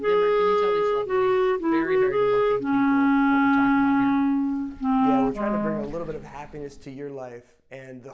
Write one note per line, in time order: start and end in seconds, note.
0.00 1.05 G#4
1.05 1.59 F#4
1.59 1.84 E4
1.84 2.09 F#4
2.09 2.59 G#4
2.59 4.72 C#4
4.80 5.32 C4
5.32 5.85 G#3